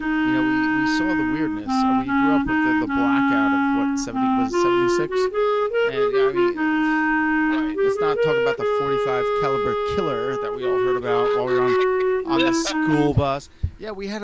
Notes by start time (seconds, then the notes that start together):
0.00 D#4
1.64 C4
2.04 C#4
2.44 D#4
2.85 C#4
4.11 C4
4.49 F4
5.08 F#4
5.30 G#4
5.70 A#4
5.93 G#4
6.11 G4
6.33 F4
6.53 D#4
7.74 G4
7.95 G#4
8.15 A#4
8.57 G#4
10.59 F#4
11.02 G#4
11.43 F#4
12.23 E4
12.68 D#4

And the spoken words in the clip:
You know, we, we saw the weirdness. Uh, We grew up with the, the blackout of what seventy was it seventy six, and I mean, right? let's not talk about the forty five caliber killer that we all heard about while we were on on the school bus. Yeah, we had